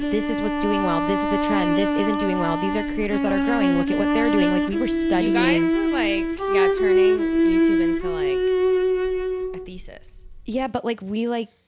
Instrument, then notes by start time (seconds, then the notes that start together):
viola
0.00 D4
3.09 C#4
3.87 D4
4.73 E4
6.38 G4
6.76 F#4
7.18 E4
8.00 F#4